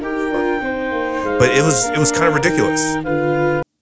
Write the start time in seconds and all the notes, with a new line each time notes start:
0.00 D#4 G4 A#4 G5
0.30 D4 F4
0.59 C4 D#4 C5
0.91 A#3
1.22 G#3 F5
1.81 A#3 D4 A#4
2.41 D#3 D#4 G5
3.03 D3 F4 B4 F5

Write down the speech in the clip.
fuck. I don't know, but it was it was kind of ridiculous.